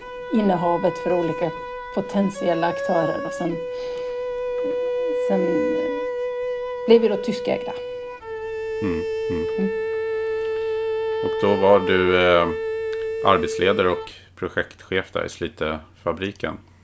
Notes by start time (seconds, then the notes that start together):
0.00 B4
2.33 C#5
3.49 B4
8.19 A4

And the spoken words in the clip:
innehavet för olika potentiella aktörer. Och sen, sen eh, blev vi då tyskägda. Mm, mm. Mm. Och då var du eh, arbetsledare och projektchef där i Slitefabriken.